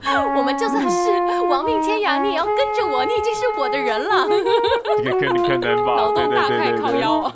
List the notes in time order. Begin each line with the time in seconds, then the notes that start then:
0.03 C#4
0.81 F4
1.59 D#4
2.00 C#4
2.43 G#4
4.06 F#4
4.23 G#4
4.41 A#4
4.84 G#4
5.05 F#4
5.25 F4
5.64 G#4
6.84 C#4
7.03 D#4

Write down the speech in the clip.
我们就算是亡命天涯，你也要跟着我。你已经是我的人了。这个可可能吧？脑洞大开，靠腰。